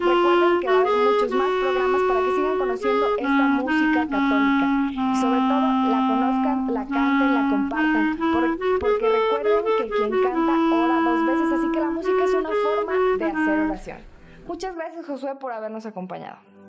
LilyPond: \new Staff \with { instrumentName = "clarinet" } { \time 4/4 \tempo 4 = 140 f'4. fis'8 gis'4 fis'4~ | fis'2~ fis'8 gis'4 cis'8~ | cis'8 dis'4 cis'2 c'8~ | c'1 |
cis'2 dis'4 e'4 | fis'8 gis'8 a'4 gis'8 a'8 gis'8 fis'8 | e'1 | fis'4 gis'4 fis'8. e'16 dis'4 | }